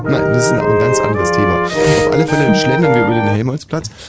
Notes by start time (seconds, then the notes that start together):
0.00 D#3 D#4 G4 A#4
0.59 G#3 G#4 C5
0.86 G3
1.14 F3 F4 D5
1.68 D#3 A#3 G4 D#5
1.99 G#4
2.12 F5
2.26 D#4 A#4 G5
2.81 A#3 D4 F5
3.10 G5